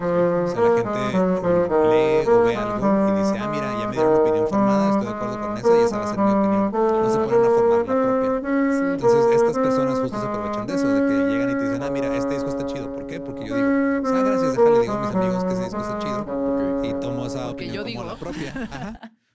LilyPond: \new Staff \with { instrumentName = "bassoon" } { \time 4/4 \tempo 4 = 107 f4 ais8 gis8 fis8 f8 dis4 | ais8 gis8 g4 gis4 dis4 | g4 gis4 ais8 gis8 g4 | a4 ais4 c'4 cis'4 |
ais4 c'4 gis4 cis'4~ | cis'4 cis2. | cis'4 c'4 ais8 gis8 fis4 | gis4 cis2. | }